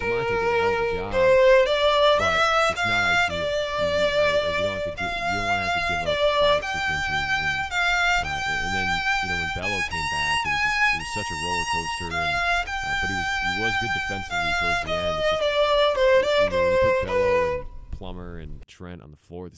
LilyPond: \new Staff \with { instrumentName = "violin" } { \time 4/4 \tempo 4 = 109 ais'2 c''4 d''4 | e''4 f''4 d''2~ | d''4 f''2 d''4 | g''2 f''4 g''4~ |
g''4. gis''8 ais''4 gis''4 | ais''2 f''4 g''4~ | g''2 f''4 dis''4 | d''4 c''8 d''8 c''4 b'4 | }